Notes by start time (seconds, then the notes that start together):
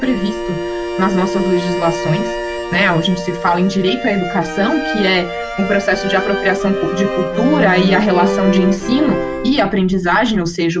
0.00 A#3 F4 D5 A#5
2.94 A#4
3.85 F5
4.40 D#4 D#5 G5
5.12 A#3 D5 F5
5.85 B3 G4 G5
6.59 C4 D#5
6.95 C5
7.31 F3 G#4 D5
7.67 D4 B4 D#5
7.86 A4 F5
8.05 G3 G4 B4 D5
8.43 F4
8.79 C3 E4 G4 C5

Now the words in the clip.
previsto nas nossas legislações, né? A gente se fala em direito à educação, que é um processo de apropriação de cultura e a relação de ensino e aprendizagem, ou seja,